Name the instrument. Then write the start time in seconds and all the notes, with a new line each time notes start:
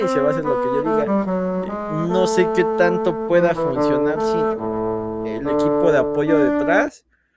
bassoon
0.00 C4
0.43 B3
0.84 A3
1.06 G3
1.25 F#3
1.66 G#3
2.08 A3
3.32 F3
3.54 E3
3.73 D3
4.14 A3
4.57 A2
5.43 D3
6.25 D4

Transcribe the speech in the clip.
y se va a hacer lo que yo diga. no sé qué tanto pueda funcionar sin el equipo de apoyo detrás,